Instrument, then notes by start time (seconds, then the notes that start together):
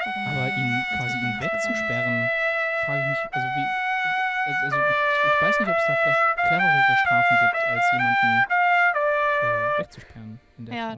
trumpet
0.00 F#5
1.41 E5
3.32 F#5
4.71 D5
5.65 E5
6.37 F5
6.59 G5
7.06 F5
7.53 E5
7.76 F5
7.99 G5
8.49 F5
8.93 D5